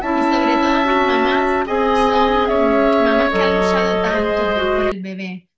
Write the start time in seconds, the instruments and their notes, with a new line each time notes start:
0.00 bassoon C#4, clarinet E4, oboe E5, flute A5
0.84 clarinet F#4
1.65 bassoon C4, clarinet G#4, oboe D#5, flute G#5
2.47 bassoon C#4, oboe C#5, flute E5
3.30 bassoon F#3, clarinet A4, flute D#5
4.12 bassoon G#3, clarinet G#4, oboe C5
4.56 clarinet F#4